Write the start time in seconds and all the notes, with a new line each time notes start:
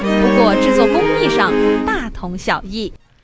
0.00 G3 A#3 D#4 D#5
0.23 C#5
0.49 G#3 C4 C5
0.73 G#4
0.88 C#4
0.96 D#3 D#4 A#4
1.22 A#3 G4
1.44 G#3 C4 D#4 G#4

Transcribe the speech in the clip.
不过制作工艺上大同小异。